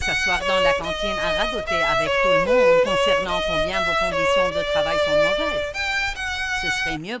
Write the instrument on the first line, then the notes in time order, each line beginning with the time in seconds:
violin
0.01 F#5
0.40 C#5
0.83 D#5
1.66 E5
2.06 C#5
2.45 B4
2.85 C#5
3.28 D#5
3.72 E5
4.11 C#5
4.51 D5
5.73 G5
6.15 F#5